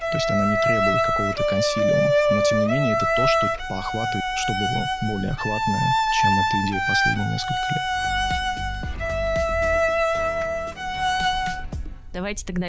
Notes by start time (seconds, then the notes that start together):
0.00 E5
1.36 D5
2.67 E5
3.58 F#5
5.37 A5
6.72 G5
7.16 F#5
8.99 E5
10.75 F#5